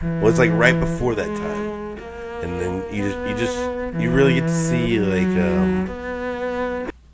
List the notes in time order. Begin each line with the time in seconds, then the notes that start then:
0.00 E3
0.98 G#3
1.99 A#3
2.97 B3
3.92 E3
4.89 F#3
5.86 B3